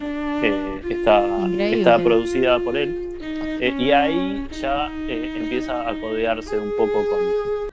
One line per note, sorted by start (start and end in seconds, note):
0.00 0.80 D4
0.82 3.21 F4
3.21 3.62 D#4
3.63 4.46 C#4
4.51 6.46 D#4
6.46 7.69 G#4